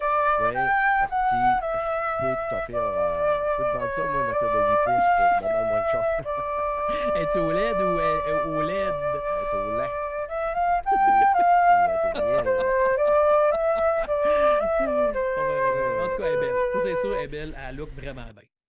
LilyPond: \new Staff \with { instrumentName = "flute" } { \time 4/4 \tempo 4 = 111 d''4 g''4 fis''4 e''4~ | e''4 d''2 cis''4 | d''4 f''4 e''4. d''8~ | d''1~ |
d''2. e''8 f''8 | g''4 f''4 e''8 d''8 c''4 | d''4 e''4 d''4 e''8 d''8 | c''2 b'2 | }